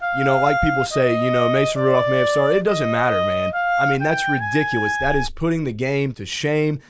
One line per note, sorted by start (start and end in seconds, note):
0.00 0.88 F5
0.89 1.74 D#5
1.74 2.63 D5
2.64 3.52 D#5
3.52 3.96 F5
3.99 4.39 G5
4.39 5.27 G#5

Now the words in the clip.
You know, like people say, you know, Mason Rudolph may have started. It doesn't matter, man. I mean, that's ridiculous. That is putting the game to shame.